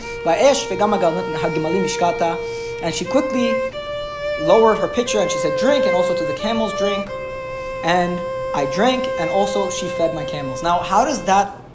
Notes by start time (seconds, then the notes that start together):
0.00 A#4
3.04 C5
3.72 D5
5.05 C5
6.38 D5
7.07 C5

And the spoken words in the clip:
והאש וגם הגל- הגמלים השקעת. And she quickly lowered her pitcher, and she said, drink, and also to the camels drink. And I drank, and also she fed my camels. Now, how does that,